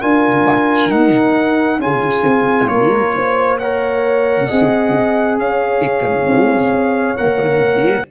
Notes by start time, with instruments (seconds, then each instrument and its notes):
0.00 tuba D4, trombone F4, horn A#4, trumpet G#5
0.90 tuba D#4, trombone D#4, trumpet F#5
1.78 tuba C#4, trombone F4, horn G#4, trumpet G#5
2.23 tuba C4
2.67 tuba A#3, horn A#4, trumpet C#5
3.15 horn C5
3.59 trombone A#4, horn C#5, trumpet F#5
4.47 tuba C4, trombone G#4, horn D#5
5.38 tuba C#4, horn C#5, trumpet F5
6.25 tuba C4
7.16 tuba A#3, trombone A#4, trumpet F#5